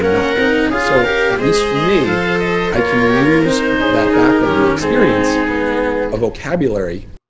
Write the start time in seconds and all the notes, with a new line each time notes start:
0.00 A#3 C#4 A#4 F#5
0.37 C4 D#4
0.68 C#4 F4 G#4 F5
1.01 G4 A#4
1.37 G#3 G#4 C5 D#5
2.04 F3 A4 F5
2.39 D#5
2.73 A#3 F4 A#4 C#5
3.09 G4
3.24 F4
3.44 C4 D#4 C5
3.78 C#4 G#4
4.12 D#4 A#4
4.42 D#3 C#4 G4
4.77 G#3 C4 D#4 G#4
5.47 B3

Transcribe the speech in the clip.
not. So, at least for me, I can use that background, my experience, a vocabulary